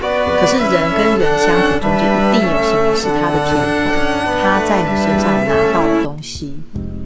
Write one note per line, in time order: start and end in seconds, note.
0.00 0.59 B3
0.00 0.60 F#4
0.00 0.91 B4
0.00 0.58 D5
0.58 1.19 C#4
0.58 1.21 E4
0.58 1.18 E5
0.91 1.81 A4
1.19 1.51 D4
1.19 1.81 D4
1.19 1.80 F#5
1.51 1.80 C#4
1.80 2.41 G3
1.80 2.41 D4
1.80 2.40 B4
1.80 3.03 E5
2.40 3.03 A3
2.40 3.01 C#4
2.40 4.22 A4
3.02 3.63 D3
3.02 5.44 D4
3.02 4.85 F#5
3.64 3.95 D4
3.96 4.26 C#4
4.26 4.53 B3
4.26 5.46 B4
4.53 4.84 A3
4.86 5.45 G3
4.86 6.05 E5
5.45 6.05 A3
5.45 6.05 C#4
5.45 5.77 A4
5.77 6.05 E4